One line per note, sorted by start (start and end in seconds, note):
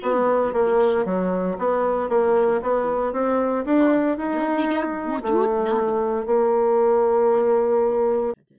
0.02 0.53 B3
0.53 1.05 A#3
1.05 1.57 F#3
1.58 2.09 B3
2.09 2.61 A#3
2.62 3.12 B3
3.12 3.65 C4
3.65 4.17 D4
4.17 5.22 D#4
5.22 6.26 A3
6.26 8.34 A#3